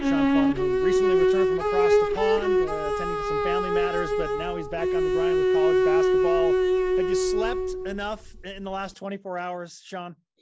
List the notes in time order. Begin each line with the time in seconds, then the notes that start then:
0.00 C#4
0.56 F#4
1.59 G#4
2.16 A4
2.41 F#4
2.67 G#4
4.77 F#4